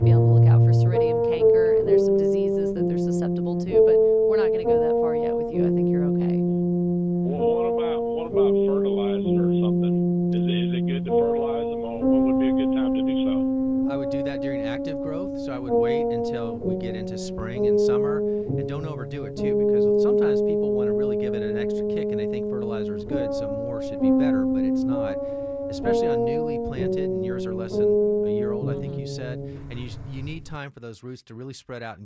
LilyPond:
\new Staff \with { instrumentName = "tuba" } { \time 4/4 \tempo 4 = 65 ais,4 ais8 a8 g4 f4 | a4 ais4 f2 | ais4 g4 f2 | ais4 c'2 cis'4~ |
cis'4 ais4 fis4 gis4 | cis4 gis2.~ | gis4 cis'4 c'4 cis'4 | ais4 fis4 gis4 cis4 | }